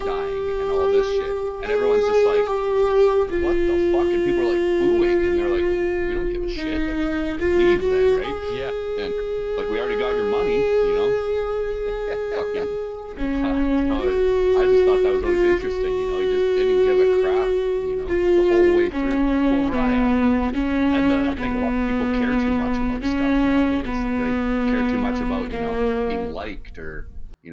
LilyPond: \new Staff \with { instrumentName = "viola" } { \time 4/4 \tempo 4 = 73 g'2 gis'4 g'4 | f'1 | dis'4 f'8 fis'8 gis'2~ | gis'1 |
cis'4 fis'4. f'8 fis'4~ | fis'2 f'4 cis'4 | b4 cis'4 b2 | cis'4 b2 ais4 | }